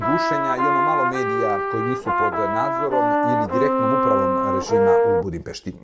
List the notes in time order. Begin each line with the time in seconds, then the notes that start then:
0.00 E4
0.57 F4
1.13 G4
2.07 F4
2.32 E4
2.90 D4
3.48 C4
4.68 A#3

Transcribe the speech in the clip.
gušenja i ono malo medija koji nisu pod nadzorom ili direktnom upravom režima u Budimpešti.